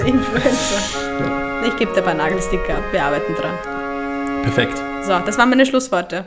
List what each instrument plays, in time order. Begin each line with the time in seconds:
0.00 double bass C4, trombone G#4, viola D#5, trumpet G#5
0.44 trombone D#4
0.90 double bass C#4, trombone G#4, viola C#5, trumpet F5
1.80 double bass F#3, trombone A#4, trumpet D#5
2.71 double bass G#3, trombone G#4, viola C5
3.63 double bass C#4, viola C#5, trumpet F5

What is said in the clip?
Influencer. Ja. Ich gebe dir ein paar Nagelsticker ab. Wir arbeiten dran. Perfekt. So, das waren meine Schlussworte.